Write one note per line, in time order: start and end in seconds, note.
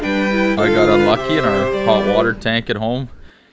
0.00 0.57 G3
0.00 0.28 D4
0.00 0.56 B4
0.00 0.57 G5
0.31 0.59 E4
0.56 1.13 D3
0.56 1.15 F4
0.56 0.85 A4
0.56 1.13 F5
0.87 1.16 B4
1.14 1.72 C3
1.14 2.14 G4
1.14 2.02 C5
1.14 1.71 E5
1.72 2.28 G3
1.72 2.29 D5
2.02 2.30 B4
2.15 2.29 F4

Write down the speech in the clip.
I got unlucky and our hot water tank at home